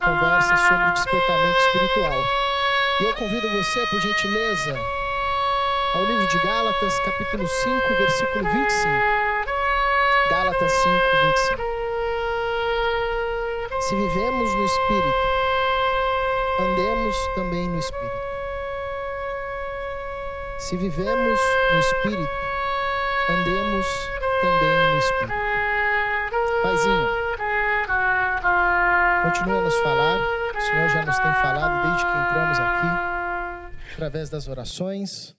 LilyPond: \new Staff \with { instrumentName = "oboe" } { \time 4/4 \tempo 4 = 57 f'4 c''4 cis''4 dis''4~ | dis''8 cis''2~ cis''8 c''4 | gis'4 cis''4 c''4 ais'4~ | ais'4 c''2.~ |
c''4 cis''2. | c''4 cis''2 c''4 | gis'4 ais'4 gis'8 fis'8 f'4 | ais'4 gis'8 fis'8 f'2 | }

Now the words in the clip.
conversa sobre despertamento espiritual. E eu convido você, por gentileza, ao livro de Gálatas, capítulo 5, versículo 25. Gálatas 5, 25. Se vivemos no espírito, andemos também no espírito. Se vivemos no espírito, andemos também no Espírito. Paizinho, continue a nos falar. O Senhor já nos tem falado desde que entramos aqui, através das orações,